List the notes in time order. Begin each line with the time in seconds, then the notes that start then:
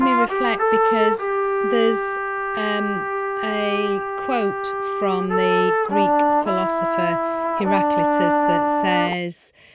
0.00 F4
0.29 G4
0.58 A4
1.18 G4
5.29 A4
5.89 D4
6.45 E4
7.64 D4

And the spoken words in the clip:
me reflect because there's um, a quote from the Greek philosopher Heraclitus that says,